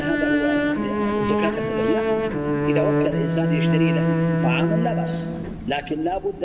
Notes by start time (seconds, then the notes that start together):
0.00 D4
0.75 G#3
1.53 A3
2.32 D3
3.10 E3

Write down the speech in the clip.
هذا هو زكاة الفطر. لا. إذا وكل إنسان يشتري له طعاما لا بأس لكن لا بد